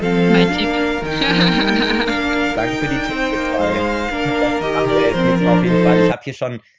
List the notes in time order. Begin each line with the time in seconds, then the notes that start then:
0.00 F3 C4 A4 F5
0.49 A#3 D4 A#4
1.01 D#3 D#4 G5
1.27 F3
1.55 G3
1.81 G#3
2.03 A#3 D4 F5
2.56 D#4 G5
2.83 D4
3.08 C4 C5
3.34 A#3
3.57 G#3 F5
4.10 A#3 D4 A#4
4.60 D#3 G4 D#5
4.88 D5
5.12 F3 C4 C5
5.38 D4 A#4
5.65 D#4 A4 C5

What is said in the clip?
mein Tipp. Danke für die Tipps, ihr zwei. Das machen wir jetzt nächstes Mal auf jeden Fall. Ich habe hier schon